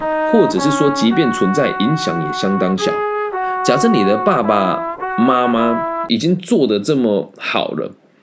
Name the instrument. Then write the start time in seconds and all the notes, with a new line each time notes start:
trombone
0.00 D#4
0.57 C#4
1.10 F#4
2.78 G#4
3.32 F#4
4.43 E4
4.99 F#4
5.56 E4